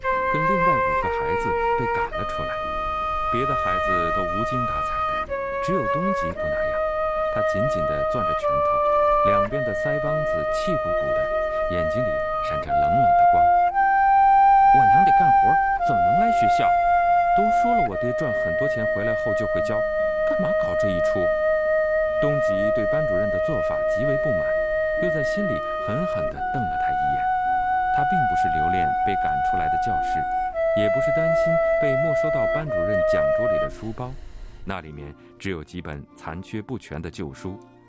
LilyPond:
\new Staff \with { instrumentName = "flute" } { \time 4/4 \tempo 4 = 57 c''4 ais'4 dis''2~ | dis''4 cis''4 dis''2 | d''4 dis''2. | f''4 g''2 f''4~ |
f''4 dis''2.~ | dis''1~ | dis''4 fis''2.~ | fis''4 e''2 dis''4 | }